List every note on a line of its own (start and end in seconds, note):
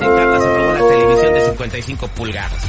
0.00 0.77 A3
0.00 0.77 C4
0.00 1.57 F4
0.00 0.39 F5
0.39 0.77 D#5
0.77 1.55 A#3
0.77 1.16 C#5
1.16 1.55 D#5